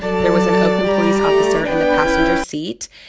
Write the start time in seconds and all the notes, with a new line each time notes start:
0.00 F#3 A4 D5 A5
0.82 G3 G4 A#5
1.23 A3
1.61 D4 B4 G5
1.68 B3
2.03 C#4 E4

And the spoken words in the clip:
There was an Oakland police officer in the passenger seat,